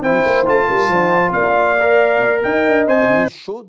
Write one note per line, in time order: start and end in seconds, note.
0.00 0.23 C4
0.00 0.45 E4
0.00 0.66 C5
0.00 0.46 G5
0.24 0.46 A#3
0.45 0.69 A3
0.45 1.77 F4
0.45 1.32 A5
0.67 0.88 G3
0.67 0.89 A#4
0.88 1.32 F3
0.88 1.33 C5
1.32 2.43 A#3
1.32 2.43 D5
1.32 2.42 F5
1.80 2.87 A#4
2.43 2.66 D#4
2.43 3.28 D#5
2.43 2.86 G5
2.66 2.86 D4
2.86 3.28 C4
2.86 3.28 C5
2.86 3.28 G#5